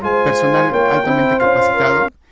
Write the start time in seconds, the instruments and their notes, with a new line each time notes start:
0.00 tuba G#3, trombone F4, horn C5, trumpet G#5
0.69 tuba A#3, horn C#5, trumpet G5
1.05 tuba C4, trombone E4, horn C5
1.39 tuba C#4, trombone F4, trumpet F5
1.74 horn A#4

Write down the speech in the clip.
personal altamente capacitado